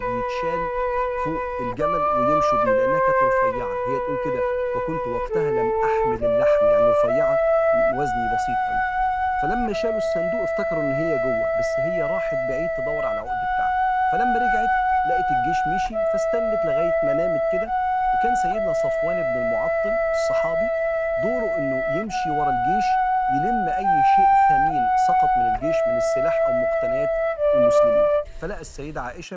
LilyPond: \new Staff \with { instrumentName = "flute" } { \time 4/4 \tempo 4 = 68 b'2 d''4 c''4 | b'2 a'4 d''4 | e''4 fis''2 e''4~ | e''2. fis''4~ |
fis''2 e''2 | fis''4 e''2.~ | e''4 fis''2 g''4 | fis''4 e''2 d''4 | }